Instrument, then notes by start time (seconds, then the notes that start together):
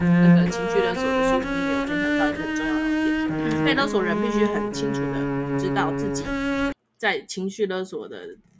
cello
0.00 F3
0.49 A#3
0.95 C4
1.43 C#4
1.87 D4
2.35 D#4
3.29 D#3
3.80 G#3
4.71 C#3
6.25 C#4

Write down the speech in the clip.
那个情绪勒索的书里面有分享到一个很重要的点，嗯，被勒索人必须很清楚的知道自己在情绪勒索的